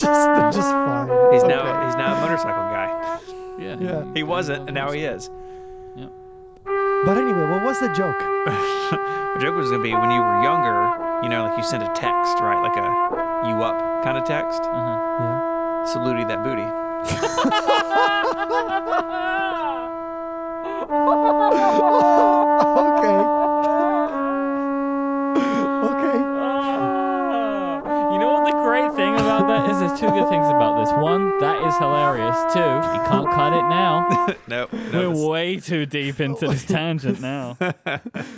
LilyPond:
\new Staff \with { instrumentName = "trombone" } { \time 4/4 \tempo 4 = 56 d'8 cis'8 b8 e'4. fis'4~ | fis'2~ fis'16 g'4.~ g'16~ | g'4~ g'16 f'4 e'4 f'8.~ | f'16 e'2.~ e'8.~ |
e'2.~ e'8 d'8~ | d'2~ d'8 cis'4.~ | cis'2 d'4 cis'4 | d'4 g'8 f'8 e'4 f'4 | }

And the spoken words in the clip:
just they're Yeah. just fine. He's now he's now a motorcycle guy. Yeah, Yeah. He wasn't, and now he is. But anyway, what was the joke? My joke was gonna be when you were younger, you know, like you sent a text, right? Like a you up kind of text. Uh-huh. Yeah. Saluti that booty. Okay. okay. Ah, you know what the great thing about that is? There's two good things about this. One, that is hilarious. Two, you can't cut it now. No, We're this- way too deep into this tangent now.